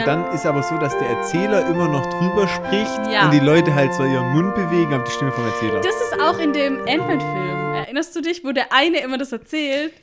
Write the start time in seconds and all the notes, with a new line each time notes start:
0.00 A3 C4 A4 F5
0.43 F4
0.88 G3 A#4 G5
1.31 C4 E4 C5
1.74 F3 F4 A5
2.60 C4 E4 G5
3.49 F3 F4 A5
4.36 A#3 A#4 D5
5.65 A3
6.12 G3 G4
6.95 D3 F4 F5
7.44 A4